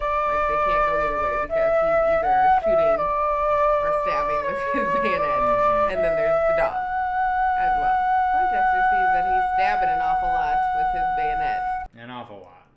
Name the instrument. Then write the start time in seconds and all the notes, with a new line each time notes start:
flute
0.00 D5
1.48 E5
2.23 F#5
2.61 E5
2.97 D5
4.43 C#5
5.16 D5
5.94 E5
6.67 F#5